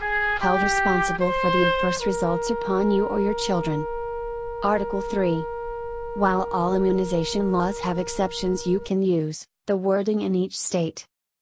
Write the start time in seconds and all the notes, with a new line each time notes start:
0.00 G#4
0.40 G4
1.19 C5
1.99 A#4